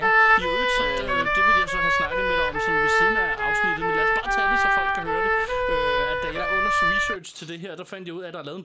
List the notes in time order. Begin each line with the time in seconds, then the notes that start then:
0.01 A4
0.40 B4
1.07 C#5
1.24 D5
1.66 C#5
2.09 B4
2.53 A4
3.37 G#4
3.80 A4
4.24 G4
5.05 A4
5.47 B4
6.34 D5